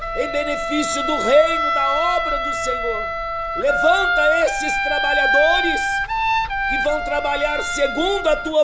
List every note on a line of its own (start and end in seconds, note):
0.00 3.65 E5
3.66 4.46 F5
4.46 6.08 G5
6.08 6.48 A5
6.49 6.87 G5
6.87 8.50 F5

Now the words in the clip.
em benefício do reino, da obra do Senhor. Levanta esses trabalhadores que vão trabalhar segundo a tua